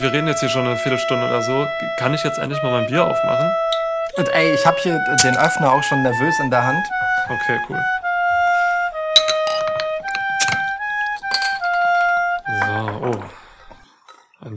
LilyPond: \new Staff \with { instrumentName = "clarinet" } { \time 4/4 \tempo 4 = 150 e''1~ | e''2~ e''16 dis''4 e''8.~ | e''2~ e''16 cis''4.~ cis''16~ | cis''16 fis''2 gis''4 a''8.~ |
a''16 gis''4 fis''4 gis''4 fis''8. | f''2~ f''16 dis''4.~ dis''16~ | dis''4 g''2 gis''4 | g''4 f''2 g''4 | }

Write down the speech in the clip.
wir reden jetzt hier schon eine Viertelstunde oder so. Kann ich jetzt endlich mal mein Bier aufmachen? Und ey, ich habe hier den Öffner auch schon nervös in der Hand. Okay, cool. So, oh. Ein